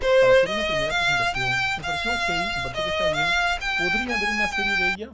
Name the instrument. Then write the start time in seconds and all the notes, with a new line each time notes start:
violin
0.01 C5
0.46 D#5
0.89 F5
1.33 G5
1.83 F5
2.74 D#5
3.13 F5
3.60 G5
4.08 G#5
4.51 G5